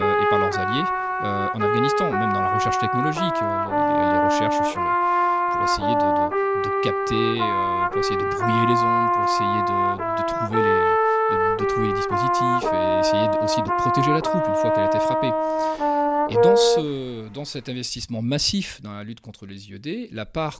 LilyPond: \new Staff \with { instrumentName = "trombone" } { \time 4/4 \tempo 4 = 114 gis'4 fis'2 gis'4 | fis'2 e'4 d'4~ | d'4 f'2 d'4 | g'2 f'4 g'4 |
f'2. e'4 | a'2 g'4 f'4 | dis'2 f'4 dis'4~ | dis'2 d'4 ais4 | }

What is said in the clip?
et par leurs alliés en Afghanistan, même dans la recherche technologique, les, recherches sur pour essayer de, de, capter, euh, pour essayer de brouiller les ondes, pour essayer de, trouver, les, de, trouver les dispositifs et essayer aussi de protéger la troupe une fois qu'elle été frappée. Et dans, ce, dans cet investissement massif dans la lutte contre les IED, la part